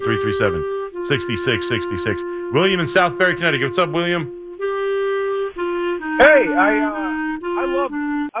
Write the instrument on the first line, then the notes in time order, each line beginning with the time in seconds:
clarinet
0.00 G4
0.91 F4
4.59 G4
5.56 F4
5.99 D#4
6.45 D4
6.91 D#4
7.41 F4
7.88 D4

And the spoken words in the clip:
337 6666. William in Southbury, Connecticut. What's up, William? Hey, I uh, I love I